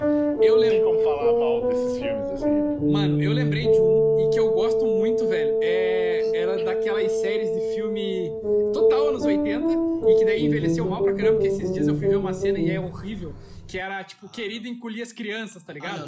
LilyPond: \new Staff \with { instrumentName = "tuba" } { \time 4/4 \tempo 4 = 150 d'4 a2 ais4 | b4 cis'4 d'4 d4~ | d4 a2.~ | a1~ |
a1~ | a4 gis4 a4 d'4 | e'4 a4 d8 e8 fis8 g8 | a8 g8 fis8 d8 g8 fis8 g8 e8 | }